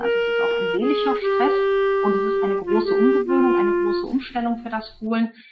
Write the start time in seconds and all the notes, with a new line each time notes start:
0.00 A#4
0.79 G#4
1.21 G4
2.64 F4
2.84 G4
3.25 F4